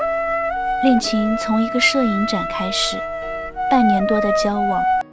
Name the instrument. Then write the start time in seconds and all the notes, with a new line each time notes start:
flute
0.00 E5
0.50 F#5
1.02 E5
3.53 F#5
3.99 D#5
4.53 F#5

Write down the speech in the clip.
恋情从一个摄影展开始，半年多的交往，